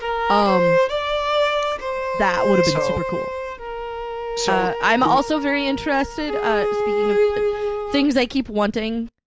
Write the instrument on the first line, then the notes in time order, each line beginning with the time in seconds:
violin
0.00 A#4
0.46 C5
0.89 D5
1.80 C5
3.57 A#4
6.26 G#4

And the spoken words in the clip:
Um, that would have been So- super cool. So uh, I'm the- also very interested. Uh, speaking of uh, things I keep wanting